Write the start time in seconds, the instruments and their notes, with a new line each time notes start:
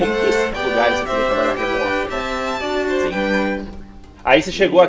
0.00 cello A3, viola A4, violin C5 F#5
0.54 cello B3, viola G4, violin D5 G5
1.05 cello C4, violin C5 E5
1.31 cello D4
1.55 cello E4, violin B4 G5
1.81 cello D4
2.09 cello C4, violin E5 A5
2.60 cello D4, viola F#4, violin D5
2.89 violin C5
3.09 cello G3, viola D4, violin B4 G5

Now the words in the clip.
pouquíssimos lugares você podia trabalhar remoto, né? Sim. Aí você chegou e...